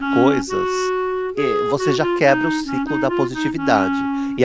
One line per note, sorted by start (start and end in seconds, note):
0.00 0.44 C#4
0.47 1.34 F#4
1.34 1.76 G#4
1.76 1.98 F#4
1.99 2.21 F4
2.22 2.64 D#4
2.64 2.85 C#4
2.85 3.07 D#4
3.07 3.29 F4
3.31 3.53 D#4
3.54 4.41 C#4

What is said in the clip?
coisas, você já quebra o ciclo da positividade. E